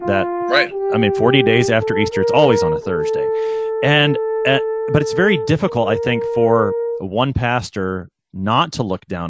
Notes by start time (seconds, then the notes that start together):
0.00 F4
0.70 G4
1.78 A4
2.10 A#4
2.82 A4
5.65 A#4